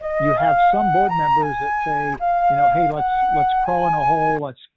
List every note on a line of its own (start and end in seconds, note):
0.00 0.37 D#5
0.37 0.71 F5
0.71 1.08 F#5
1.08 1.42 A#5
1.42 2.16 G#5
2.19 2.92 F5
2.95 3.65 F#5
3.65 4.38 G#5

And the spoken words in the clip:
you have some board members that say, you know, hey, let's, let's crawl in a hole, let's